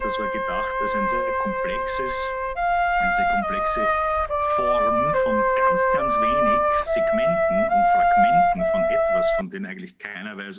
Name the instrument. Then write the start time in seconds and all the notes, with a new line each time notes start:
flute
0.00 C5
2.55 F5
3.41 D#5
4.28 D5
5.14 C5
5.98 D5
6.86 E5
7.68 F5
8.57 E5